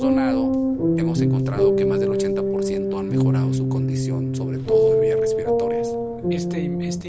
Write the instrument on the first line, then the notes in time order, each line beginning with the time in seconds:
tuba
0.00 C4
0.79 E3
1.15 C3
1.56 G3
3.10 C3
4.67 A3
5.45 A#3
6.22 F3